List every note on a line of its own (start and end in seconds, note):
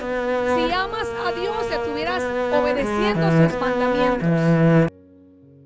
0.00 0.70 B3
0.70 2.06 A#3
2.06 2.76 B3
2.81 3.15 G#3
3.15 3.49 E3
3.49 4.19 B3
4.21 4.88 E3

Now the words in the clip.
Si amas a Dios, estuvieras obedeciendo sus mandamientos.